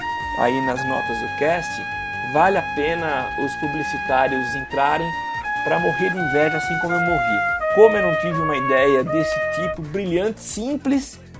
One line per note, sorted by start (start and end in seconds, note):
0.00 0.72 A#5
0.75 4.70 G#5
4.70 5.42 A#5
5.42 6.15 G#5
6.15 6.88 F#5
6.88 7.60 F5
7.60 8.31 D#5
8.31 9.03 C#5
9.06 9.78 D#5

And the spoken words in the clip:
aí nas notas do cast. Vale a pena os publicitários entrarem para morrer de inveja assim como eu morri. Como eu não tive uma ideia desse tipo brilhante, simples